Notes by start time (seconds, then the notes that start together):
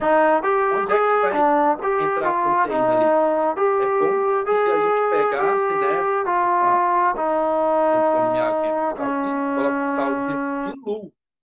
0.00 D#4
0.42 G4
0.89 G#4
1.32 D4
1.82 G4
2.23 F4
2.69 D#4
3.56 G4
4.45 G#4
5.38 G4
6.25 F4
7.16 D#4
8.96 C#4